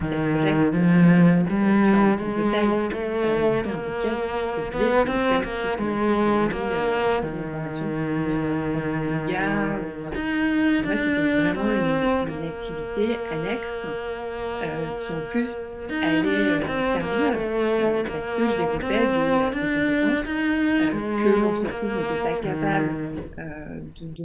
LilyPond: \new Staff \with { instrumentName = "cello" } { \time 4/4 \tempo 4 = 83 dis4 f4 g4 gis4 | a4 ais4. b8 c'8 ais8 | gis4 ais4 dis2~ | dis2 dis'4 d'4 |
c'4 ais2.~ | ais2 dis'8 d'8 c'8 ais8 | a4 ais4 c'4 d'4 | dis'4 gis4 ais4 dis4 | }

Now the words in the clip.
side project, euh, tu vois, en tant que tel. lancer un podcast, je disais, c'est comme si tout d'un coup, je devenais, je faisais une formation pour devenir prof de yoga. Ou, pour moi, c'était vraiment une, activité annexe qui, en plus, allait servir parce que je développais des, des compétences que l'entreprise n'était pas capable euh, de,